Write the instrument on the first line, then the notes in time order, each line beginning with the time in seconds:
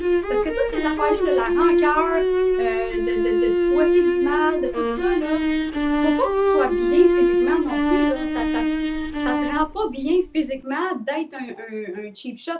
viola
0.00 F4
0.23 G#4
0.48 A#4
0.72 D#4
0.97 G#4
1.19 F#4
1.46 F4
1.93 F#4
2.90 F4
4.74 A#3
4.97 F4
5.22 D#4
5.73 D4
6.23 G4
6.67 F4
7.69 D4
8.14 D#4
9.13 D4